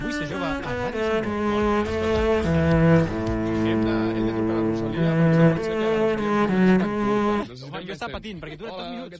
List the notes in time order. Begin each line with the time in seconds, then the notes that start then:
0.00 D4
0.32 C#4
0.64 B3
0.93 A3
1.24 G#3
1.85 A3
2.44 E3
3.08 A2
4.95 E3
5.57 A3
6.18 G#3
6.49 F#3
6.81 G#3